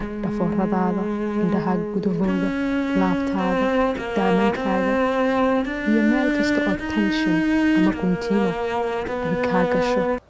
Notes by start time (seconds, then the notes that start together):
0.00 G#3
2.27 C#4
3.38 C4
3.97 A#3
4.55 C4
5.64 D4
6.79 D#4
7.92 A#3
9.07 B3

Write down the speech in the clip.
dhafooradaada indhahaaga gudahooda laabtaada daamankaaga iyo meel kasta oo tension ama guntiimo ay kaa gasho